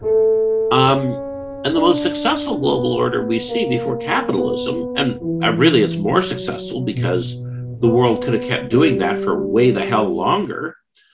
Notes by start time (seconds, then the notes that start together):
0.01 A3
0.87 C#4
1.74 D4
2.62 B3
3.48 A#3
4.35 B3
5.20 E3
6.09 F#3
6.94 B2
7.83 B3
8.71 G3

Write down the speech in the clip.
Um, and the most successful global order we see before capitalism, and uh, really it's more successful because the world could have kept doing that for way the hell longer,